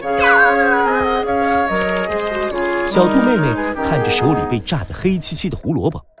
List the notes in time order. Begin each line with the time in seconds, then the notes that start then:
0.00 C#3 G#4 C#5 F5
0.43 C#4
0.64 F#5
0.84 C4 D#5 G#5
1.02 F#5
1.23 C#4 C#5 F5
1.67 F#3 A#4 D#5
2.08 G#3 G#4 C5
2.30 F#4
2.49 C#3 F4 G#4 C#5
2.89 G3 D#4 A#4 D#5
3.33 G#3 C#5
3.55 G#4 B4
3.74 D#3 C#4 G4 A#4
3.96 B3 G#4
4.15 G#2 D#4